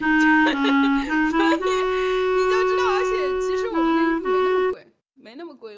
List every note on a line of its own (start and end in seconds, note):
0.00 0.51 D#4
0.51 1.04 C#4
1.06 1.31 D#4
1.31 1.57 E4
1.58 3.69 F#4
3.70 4.21 E4
4.21 4.73 F#4